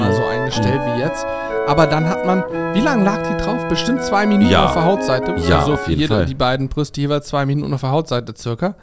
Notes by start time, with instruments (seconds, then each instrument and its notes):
0.00 tuba A3, trombone E4, horn C#5, trumpet A5
0.51 tuba B3, trombone D4, horn D5, trumpet G#5
1.01 tuba C#4, trombone E4, horn C#5
1.48 tuba A3, trumpet F#5
1.98 tuba B3, trombone D#4, horn B4
2.50 tuba E3, trombone E4, trumpet G#5
3.94 tuba B3, trumpet F#5
4.20 horn C#5
4.42 trombone D#4, horn B4
4.70 horn A4
4.93 tuba C4, horn G#4, trumpet G#5
5.21 trumpet F#5
5.42 tuba C#4, trombone C#4, trumpet E5
5.69 trumpet F#5